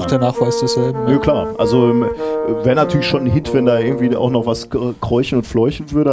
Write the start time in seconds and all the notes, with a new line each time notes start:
0.00 C4
0.34 A#3
0.92 A3
1.57 A#3
2.16 D#3
2.78 F3
3.42 A#2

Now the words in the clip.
Auch der Nachweis desselben. Ja, ja klar. Also ähm, wäre natürlich schon ein Hit, wenn da irgendwie auch noch was kräuchen und fleuchen würde,